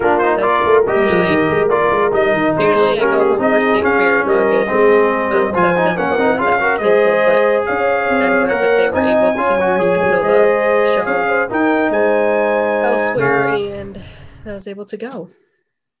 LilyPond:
<<
  \new Staff \with { instrumentName = "trumpet" } { \time 4/4 \tempo 4 = 141 ais'8 c''8 d''4 dis''2 | d''4 dis''4 c''4 ais'8 gis'8 | dis''4 f''4 dis''2~ | dis''4 gis''4 fis''4 f''4 |
dis''2 f''2 | fis''4 gis''2. | dis''2 f''4 g''4 | gis''2. f''4 | }
  \new Staff \with { instrumentName = "horn" } { \time 4/4 f'4 ais'2.~ | ais'2 gis'4 g'4 | gis'2 ais'4 gis'4~ | gis'8 ais'8 c''4 ais'4 gis'8 ais'8 |
c''2 cis''2~ | cis''4 dis''4 cis''2 | c''2 cis''8 c''8 ais'4 | c''2. gis'4 | }
  \new Staff \with { instrumentName = "trombone" } { \time 4/4 d'8 dis'8 f'4 g'2 | f'4 dis'2 cis'4 | dis'4 cis'2 c'4~ | c'4 f'8 dis'8 cis'8 dis'8 f'8 fis'8 |
gis'1 | ais'4 dis'4 f'8 fis'8 gis'4~ | gis'2. dis'4~ | dis'2. cis'4 | }
  \new Staff \with { instrumentName = "tuba" } { \time 4/4 ais4. a8 g8 f8 dis8 gis8 | ais8 gis8 g8 dis8 gis4 ais4 | c'4 cis'4 g4 gis4~ | gis8 g8 f4 ais8 c'8 cis'4 |
gis2 cis'4 c'4 | ais4 c'4 cis'4 f8 fis8 | gis2 cis'4 dis'4 | gis2. cis4 | }
>>